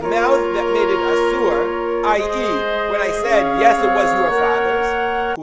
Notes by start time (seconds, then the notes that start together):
0.00 A#3 F4 A#4 C#5
2.16 G#3 G#4 C5 D#5
3.23 C#4 C#5 F5
3.75 C4
4.29 A#3 A#4 F#5